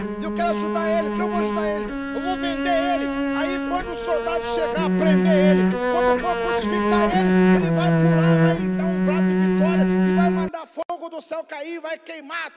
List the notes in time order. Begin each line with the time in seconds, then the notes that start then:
0.00 G#3
1.88 C#4
3.81 A#3
4.76 F#3
5.71 B3
6.19 A#3
6.61 G#3
7.13 F#3
7.60 E3
8.57 F#3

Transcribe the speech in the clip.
e eu quero ajudar ele, que eu vou ajudar ele, eu vou vender ele. Aí quando o soldado chegar a prender ele, quando for crucificar ele, ele vai pular, vai dar um brado de vitória e vai mandar fogo do céu cair, vai queimar